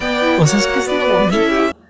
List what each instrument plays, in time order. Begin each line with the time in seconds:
0.00 cello B3, viola B3, violin D5 G5
0.21 viola E4
0.41 cello A#3, viola F#4, violin C#5 F#5
0.85 cello B3, violin B4 D5
1.30 cello C#4, viola E4, violin A4 E5
1.49 violin G4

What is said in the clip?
O sea, es que es lo bonito